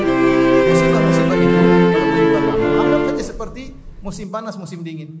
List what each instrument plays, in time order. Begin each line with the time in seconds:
0.00 cello C3, viola E4, violin G4 C5
0.65 cello E3, viola C4
1.28 cello F3, violin F4 A4
1.93 cello C#3, viola A3, violin E4
2.58 cello D3, violin D4 F4